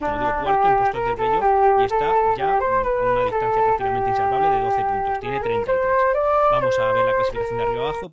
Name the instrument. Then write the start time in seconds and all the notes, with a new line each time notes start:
flute
0.00 D4
0.45 G4
0.93 A#4
1.17 A4
1.40 G4
1.90 A4
2.38 G4
2.60 C5
2.83 B4
3.31 A4
3.79 G4
5.21 G#4
5.42 A#4
5.67 C5
6.14 D5
6.60 C5
7.34 A#4